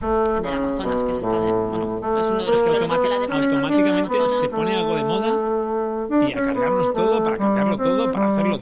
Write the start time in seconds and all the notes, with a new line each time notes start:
0.01 A3
0.42 C#3
0.82 B2
1.20 A2
2.01 A3
2.45 A#3
2.88 B3
3.27 C#4
3.68 D4
4.07 B3
4.51 A3
6.09 D4
6.34 C#4
6.53 B3
6.93 A3
7.38 G3
7.77 C4
8.14 G3